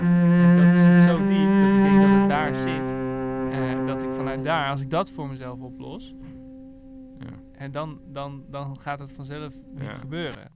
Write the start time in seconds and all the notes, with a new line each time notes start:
0.00 F3
1.15 G3
2.32 C3
4.59 C4